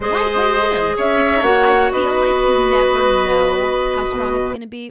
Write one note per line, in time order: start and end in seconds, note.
0.00 0.96 G#3
0.00 1.43 G#4
0.00 0.96 C5
0.00 0.97 D#5
0.96 1.42 C#4
0.96 1.92 C#5
0.96 1.43 E5
1.42 1.90 A#3
1.42 4.55 F#4
1.42 1.91 F#5
1.91 4.08 B3
1.91 4.56 B4
1.91 4.55 D#5
4.09 4.56 B2